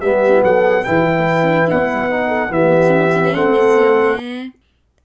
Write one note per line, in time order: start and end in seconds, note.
0.00 0.42 G3
0.00 0.85 B3
0.00 0.43 G4
0.00 0.42 E5
0.43 0.85 F#3
0.43 0.83 A4
0.43 0.84 F#5
0.83 1.70 E3
0.83 2.10 E4
0.83 2.27 B4
0.83 1.67 G5
1.70 2.50 B3
1.70 2.52 F#5
2.10 2.49 D#4
2.27 2.48 A4
2.49 3.33 E3
2.49 3.32 B3
2.49 3.35 G4
2.49 3.34 E5
3.34 4.17 A3
3.34 4.17 C4
3.34 4.19 A4
3.34 4.17 F#5